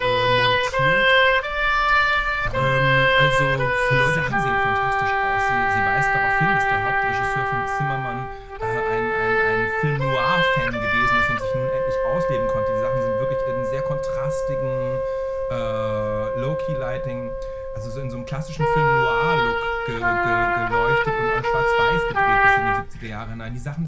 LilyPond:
\new Staff \with { instrumentName = "oboe" } { \time 4/4 \tempo 4 = 84 b'4 c''4 d''4. c''8~ | c''4 b'4 g'2~ | g'1 | a'2 c''4 d''4 |
c''1~ | c''1~ | c''2 ais'2 | f'4 ais'8 a'8 ais'4 g'4 | }